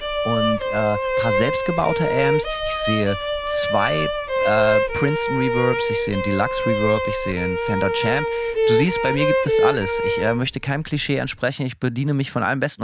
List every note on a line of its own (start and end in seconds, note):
0.00 0.59 D5
0.59 1.81 C5
1.83 2.44 A#4
2.44 3.05 D#5
3.05 4.27 D5
4.27 4.88 C5
4.88 6.10 A#4
6.11 7.34 C5
7.35 8.54 A#4
8.54 8.85 A4
8.86 9.16 A#4
9.16 9.46 C5
9.46 9.77 A4
9.80 10.41 A#4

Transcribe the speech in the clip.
Und äh, paar selbstgebaute Amps. Ich sehe zwei äh, Princeton Reverbs, ich sehe einen Deluxe Reverb, ich sehe einen Fender Champ. Du siehst, bei mir gibt es alles. Ich äh, möchte keinem Klischee entsprechen, ich bediene mich von allem Besten.